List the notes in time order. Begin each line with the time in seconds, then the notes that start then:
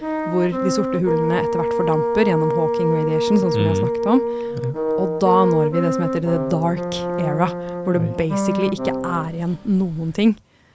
0.00 D#4
0.50 C4
1.04 A#3
4.73 D#3
5.22 A#3
5.70 C4
6.23 C3
6.74 F3
8.28 G3
8.75 C3